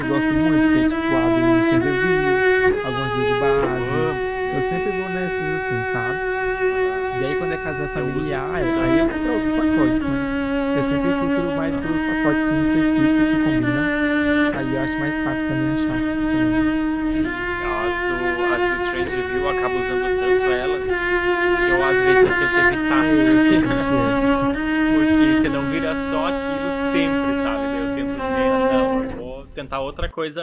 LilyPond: \new Staff \with { instrumentName = "cello" } { \time 4/4 \tempo 4 = 66 dis'4 e'4 fis'4 gis'4 | fis'1~ | fis'4. e'8 dis'4 cis'4~ | cis'4 dis'2 d'4 |
dis'2. f'4~ | f'4 fis'2 f'4 | fis'8 f'8 dis'4 cis'4 dis'4 | cis'2. c'4 | }